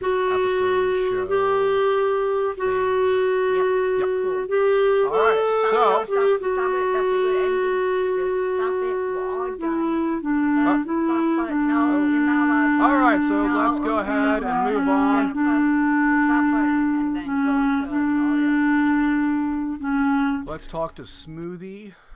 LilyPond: \new Staff \with { instrumentName = "clarinet" } { \time 4/4 \tempo 4 = 94 fis'2 g'2 | fis'2. g'4 | a'4. g'8 fis'2~ | fis'2. e'4 |
d'4 e'4 d'2~ | d'2 cis'8 b8 cis'4 | d'2. cis'4 | d'2. cis'4 | }